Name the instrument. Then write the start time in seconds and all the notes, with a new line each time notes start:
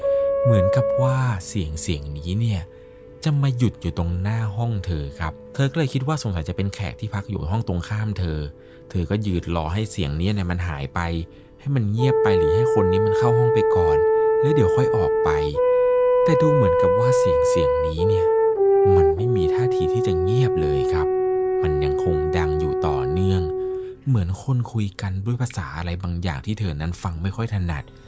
horn
0.00 C#5
1.19 B4
11.97 A4
15.54 B4
17.97 A4
18.56 G4
19.17 F#4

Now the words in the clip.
เหมือนกับว่าเสียงเสียงนี้เนี่ยจะมาหยุดอยู่ตรงหน้าห้องเธอครับ เธอก็เลยคิดว่าสงสัยจะเป็นแขกที่พักอยู่ห้องตรงข้ามเธอเธอก็ยืดรอให้เสียงนี้เนี่ยมันหายไปให้มันเงียบไปหรือให้คนนี้มันเข้าห้องไปก่อนแล้วเดี๋ยวค่อยออกไปแต่ดูเหมือนกับว่าเสียงเสียงนี้เนี่ยมันไม่มีท่าทีที่จะเงียบเลยครับมันยังคงดังอยู่ต่อเนื่องเหมือนคนคุยกันด้วยภาษาอะไรบางอย่างที่เธอนั้นฟังไม่ค่อยถนัด